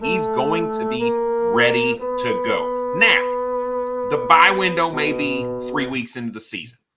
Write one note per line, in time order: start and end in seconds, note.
0.00 0.98 A3
0.98 1.97 A#3
1.99 4.90 B3
4.90 5.89 B2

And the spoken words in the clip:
He's going to be ready to go. Now, the buy window may be 3 weeks into the season,